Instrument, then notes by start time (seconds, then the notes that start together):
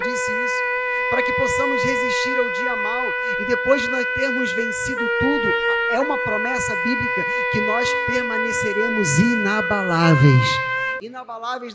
trumpet
0.00 B4
4.97 A#4
6.00 B4
10.01 C5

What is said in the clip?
disse isso. Para que possamos resistir ao dia mal e depois de nós termos vencido tudo, é uma promessa bíblica que nós permaneceremos inabaláveis inabaláveis